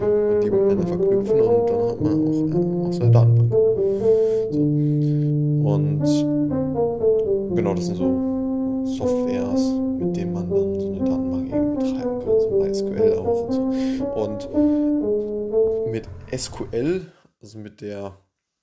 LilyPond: \new Staff \with { instrumentName = "tuba" } { \time 4/4 \tempo 4 = 120 gis4 g8 f8 g8 a8 ais4 | dis4 f4 ais,4 a8 g8 | a4 d2. | d'4 c'8 ais8 a8 g8 f4 |
c'2 b4 c'4 | f4 g4 c'4 d'8 c'8 | b8 a8 g4 a8 ais8 c'4 | cis'4 d'4 gis4 a4 | }